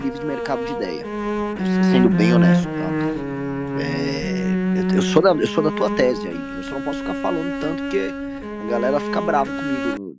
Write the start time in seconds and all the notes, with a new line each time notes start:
0.00 A#3
1.03 G#3
1.58 F#3
2.11 F3
2.63 D#3
3.15 C#3
4.22 F#3
5.27 G#3
6.31 C#4
8.41 G#3
9.45 C#4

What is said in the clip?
livre de mercado de ideia. Eu, sendo bem honesto, tá? É, eu, eu, sou da, eu sou da tua tese aí. Eu só não posso ficar falando tanto porque a galera fica brava comigo no,